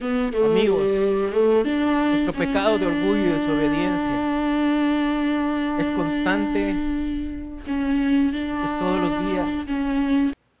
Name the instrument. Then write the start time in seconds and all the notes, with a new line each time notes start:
viola
0.00 B3
0.33 A3
0.65 G3
1.32 A3
1.64 D4
2.34 C#4
2.65 D4
7.66 C#4
8.32 D4
9.66 C#4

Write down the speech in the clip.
amigos, nuestro pecado de orgullo y desobediencia es constante, es todos los días.